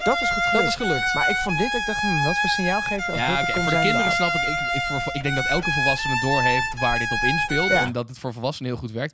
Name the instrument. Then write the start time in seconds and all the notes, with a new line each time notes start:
violin
0.00 F5
0.79 F#5
1.48 G#5
2.98 F5
5.24 F#5
5.62 G#5
5.97 A5
6.76 G#5
7.49 F#5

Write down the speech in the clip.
Dat is goed gelukt. Dat is gelukt. Maar ik vond dit, ik dacht, hm, wat voor signaal geef je als Ja, oké, voor de kinderen snap ik, ik, ik, voor, ik denk dat elke volwassene doorheeft waar dit op inspeelt. Ja. En dat het voor volwassenen heel goed werkt.